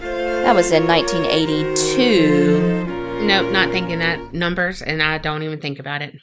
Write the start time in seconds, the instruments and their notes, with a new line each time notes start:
0.00 cello A3, viola F4, violin C5 F5
0.70 cello A#3, violin A#4 C#5
1.44 cello D#3, viola F#4, violin C5
2.15 cello F3, viola F4, violin A4
2.51 viola D#4
2.85 cello A#2, viola C#4, violin F4 A#4